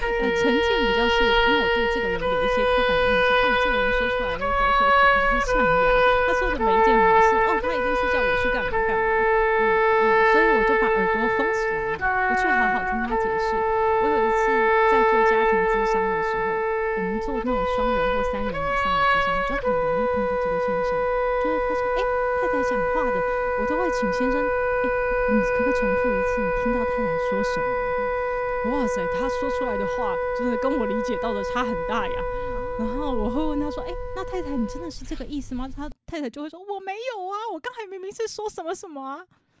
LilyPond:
\new Staff \with { instrumentName = "oboe" } { \time 4/4 \tempo 4 = 55 ais'2 b'2 | cis''4 b'4 a'4 b'4 | a'2. fis'4 | a'1 |
b'4 cis''4 b'2~ | b'1~ | b'1~ | b'1 | }